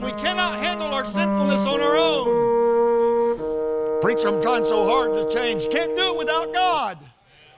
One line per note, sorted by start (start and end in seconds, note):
0.00 1.12 G#3
1.12 1.68 G3
1.68 2.22 D#3
2.22 3.36 A#3
3.36 6.76 D#3